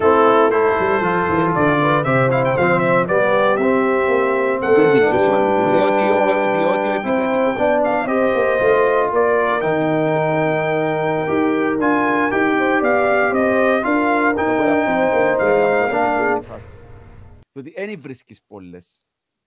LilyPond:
<<
  \new Staff \with { instrumentName = "trumpet" } { \time 4/4 \tempo 4 = 117 a'4 c''2 d''4 | e''8 f''16 g''16 f''8 e''8 d''4 e''4~ | e''4 fis''4 g''2~ | g''2.~ g''16 f''8 dis''16~ |
dis''4.~ dis''16 d''4 g''4~ g''16~ | g''2. gis''4 | g''4 f''4 dis''4 f''4 | g''2 f''2 | }
  \new Staff \with { instrumentName = "horn" } { \time 4/4 e'4 a'2~ a'8 b'8 | c''2 g'2~ | g'4 a'4 b'2~ | b'4.~ b'16 c''4 d''4 c''16~ |
c''4.~ c''16 ais'2~ ais'16~ | ais'1~ | ais'8 c''8 d''4 c''4 ais'4~ | ais'4 c''2 ais'8 gis'8 | }
  \new Staff \with { instrumentName = "trombone" } { \time 4/4 c'4 e'4 f'2 | g'8 e'8 c'4 b4 c'4~ | c'4.~ c'16 d'2~ d'16~ | d'4.~ d'16 e'4 d'4 g'16~ |
g'8. f'2 dis'4~ dis'16~ | dis'2 g'4 f'4 | g'2. f'4 | dis'2. d'4 | }
  \new Staff \with { instrumentName = "tuba" } { \time 4/4 a4. g8 f8 e8 d4 | c4 f4 g4 c'4 | ais4 a4 g2~ | g4.~ g16 c'4 b4 c'16~ |
c'16 ais8 a4 ais4 dis4~ dis16~ | dis2 dis'4 d'4 | dis'4 b4 c'4 d'4 | dis'8 d'8 c'8 ais8 gis4 ais4 | }
>>